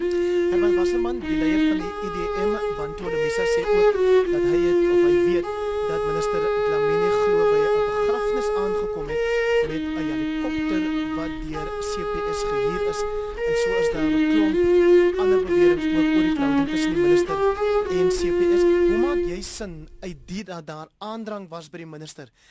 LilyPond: \new Staff \with { instrumentName = "viola" } { \time 4/4 \tempo 4 = 99 f'2 dis'4 gis'4~ | gis'4 ais'4 gis'8 fis'8 f'4~ | f'4 gis'2.~ | gis'2. ais'4 |
dis'2. gis'4~ | gis'2 ais'4 dis'4 | f'4 fis'8 f'8 dis'4 cis'8 dis'8 | f'8 g'8 gis'8 fis'8 f'2 | }